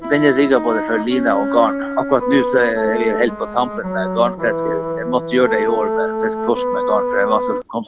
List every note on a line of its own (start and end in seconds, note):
0.00 0.52 E4
0.52 1.07 D#4
1.08 2.17 C#4
2.18 2.73 B3
2.74 3.25 A3
3.25 3.80 G#3
3.82 4.36 F#3
4.36 5.43 E3
5.43 6.52 A3
6.52 7.61 B3